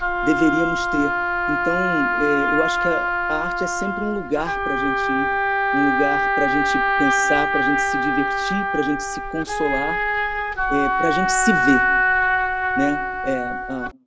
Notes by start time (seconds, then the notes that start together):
0.00 F4
4.44 G4
9.46 G#4
10.56 F#4